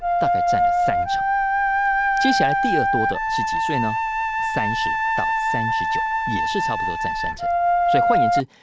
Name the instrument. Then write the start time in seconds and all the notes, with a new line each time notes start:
flute
0.00 F5
1.05 G5
3.12 A5
7.38 F5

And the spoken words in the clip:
大概占了三成。接下来第二多的是几岁呢？三十到三十九，也是差不多占三成。所以换言之，